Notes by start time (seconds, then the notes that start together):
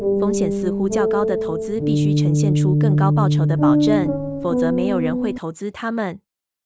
0.00 G3
0.89 A3
1.79 D3
3.58 D4
4.04 C#4
4.49 B3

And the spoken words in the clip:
风险似乎较高的投资必须呈现出更高报酬的保证，否则没有人会投资它们。